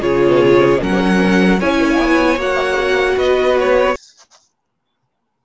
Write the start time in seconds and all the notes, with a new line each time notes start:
0.00 C#3 F4 G#4 C#5
0.79 F#3 C#4 A#4 F#5
1.59 C#4 E4 C#5 G#5
1.98 B3
2.36 A#3 F#4 F#5
3.16 B3 B4 D#5
3.59 C#5